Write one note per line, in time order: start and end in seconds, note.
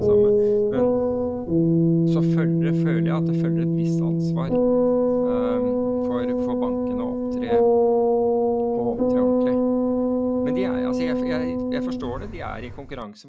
0.00 0.74 G#3
0.74 1.47 B3
1.47 4.47 E3
4.49 7.47 B3
7.47 8.97 A#3
8.98 11.98 B3